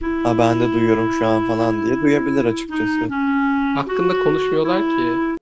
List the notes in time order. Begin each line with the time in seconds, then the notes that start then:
0.01 E4
2.68 D#4
3.08 C#4
3.86 F#4
4.61 E4